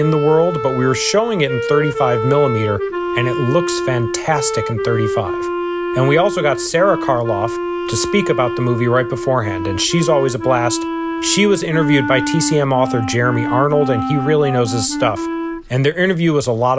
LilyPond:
\new Staff \with { instrumentName = "clarinet" } { \time 4/4 \tempo 4 = 123 a'2. ais'4 | a'4.~ a'16 g'16 f'2~ | f'8. a'4 g'4 f'4~ f'16~ | f'4.~ f'16 e'4 f'4~ f'16~ |
f'2.~ f'16 e'8.~ | e'16 f'4 e'2~ e'8. | d'2 c'4 d'4 | c'4. b8 c'8 d'8 e'4 | }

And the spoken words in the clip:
in the world, but we were showing it in 35 millimeter, and it looks fantastic in 35. And we also got Sara Karloff to speak about the movie right beforehand, and she's always a blast. She was interviewed by TCM author Jeremy Arnold, and he really knows his stuff and their interview was a lot